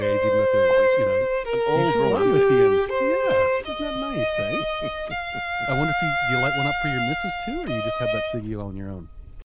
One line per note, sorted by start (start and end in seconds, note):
0.00 1.44 C5
1.44 2.17 A#4
2.17 2.89 G4
2.89 3.62 C5
3.65 5.10 D#5
5.10 7.66 F5
7.67 8.40 D#5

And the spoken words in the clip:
eh? He's even got the Oh, you know An old says love you romantic. at the end. Yeah, isn't that nice? Eh? I wonder if you do you light one up for your missus too, or you just have that Siggy all on your own.